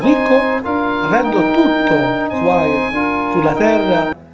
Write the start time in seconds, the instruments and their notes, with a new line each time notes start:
0.00 tuba C4, trombone D#4, saxophone C5, oboe G#5
0.63 tuba D4, trombone F4, saxophone A#4, oboe F5
1.23 trombone D#4, tuba D#4, oboe G5
1.85 tuba D4
2.29 tuba C4, saxophone C5, oboe G#5
2.91 tuba D4, trombone F4, saxophone A#4
3.54 trombone D#4, tuba D#4, oboe G5